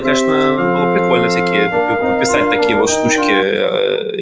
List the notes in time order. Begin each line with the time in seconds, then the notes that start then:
0.00 C4 G4 E5
0.57 F3 A4 F5
1.70 A#3 D4 A#4
2.01 C4 D#4
2.28 D4 F4
2.56 A#3 D4
2.86 D#4 G5
3.15 D4 F4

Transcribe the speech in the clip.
конечно, было прикольно всякие пописать такие вот штучки э,